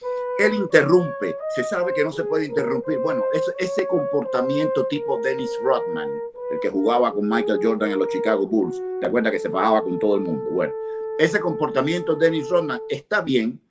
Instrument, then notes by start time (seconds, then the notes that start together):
horn
0.01 B4
0.70 C#5
1.40 D#5
1.75 C5
2.11 G#4
2.48 A#4
2.83 C5
3.53 C#5
4.24 C5
4.91 A#4
6.34 B4
6.71 A#4
7.08 G#4
7.77 A#4
8.46 F#4
9.19 A4